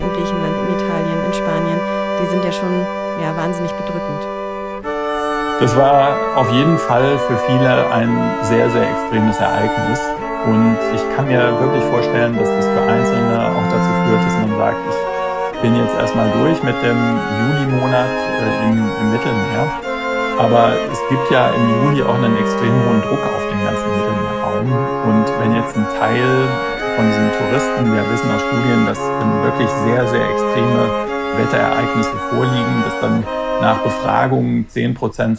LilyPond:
<<
  \new Staff \with { instrumentName = "violin" } { \time 4/4 \tempo 4 = 56 d''1~ | d''8 fis''4 e''4 d''4 e''8~ | e''8 fis''4 e''4 d''4 e''8~ | e''8 f''4 cis''4 dis''4 f''8 |
fis''8 gis''4 fis''4 f''8 dis''8 cis''8~ | cis''8 dis''2~ dis''8 cis''4 | fis''2 f''4 cis''4 | dis''4 f''4 fis''4 dis''4 | }
  \new Staff \with { instrumentName = "saxophone" } { \time 4/4 b'1~ | b'8 d''4 cis''4 b'4 a'8~ | a'2 g'8 f'4 g'8~ | g'8 a'4 ais'4 gis'4.~ |
gis'4. ais'4 c''4 ais'8 | cis''2 c''4 gis'4 | cis''4 dis''4 cis''4 gis'4 | c''4 cis''2 c''4 | }
  \new Staff \with { instrumentName = "trombone" } { \time 4/4 g'1~ | g'8 a'4. g'8 fis'4 e'8~ | e'8 d'4 cis'4 a4 ais8~ | ais8 c'4 cis'8 fis'8 dis'4 cis'8~ |
cis'8 dis'4 cis'4 c'4 f'8~ | f'8 ais'4 gis'4. f'4 | cis'4 gis'2 f'4 | gis'2 cis'4 dis'4 | }
  \new Staff \with { instrumentName = "cello" } { \time 4/4 g1~ | g8 d'4 a4 b4 cis'8~ | cis'8 d'4 a4 d4 g8~ | g8 f4 ais4 c'4 cis'8~ |
cis'8 c'4 ais4 a4 ais8 | gis8 g4 gis4. cis4 | ais4 c'4 cis'4 cis4 | gis4 cis'4 ais4 c'4 | }
>>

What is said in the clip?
in Griechenland, in Italien, in Spanien, die sind ja schon ja, wahnsinnig bedrückend. Das war auf jeden Fall für viele ein sehr, sehr extremes Ereignis. Und ich kann mir wirklich vorstellen, dass das für Einzelne auch dazu führt, dass man sagt, ich bin jetzt erstmal durch mit dem Juli-Monat äh, im, im Mittelmeer aber es gibt ja im Juli auch einen extrem hohen Druck auf den ganzen Mittelmeerraum. Und wenn jetzt ein Teil von diesen Touristen, wir wissen aus Studien, dass wirklich sehr, sehr extreme Wetterereignisse vorliegen, dass dann nach Befragungen zehn Prozent